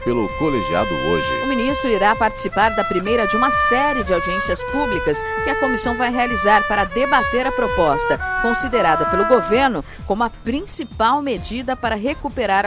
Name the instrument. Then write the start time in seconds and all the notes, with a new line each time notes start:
oboe
0.00 C5
2.51 E5
3.04 D5
4.05 C#5
4.58 B4
5.12 A4
6.12 D5
6.90 C#5
7.41 B4
7.91 A#4
8.18 F#4
8.71 E4